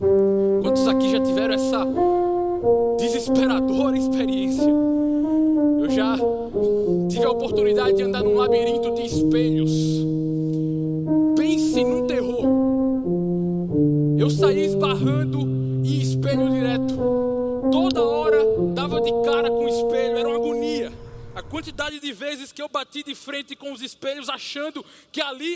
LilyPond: \new Staff \with { instrumentName = "tuba" } { \time 4/4 \tempo 4 = 92 g4 c'2 f'4 | ais4 c'2 d'4 | dis'8 d'8 c'8 ais8 gis8 f8 ais8 gis8 | g8 gis8 ais4 dis2~ |
dis4 dis'4 b4 c'4 | f4 d4 g4 c4~ | c4 c'4 b4 c'8 ais8 | a8 f8 ais2. | }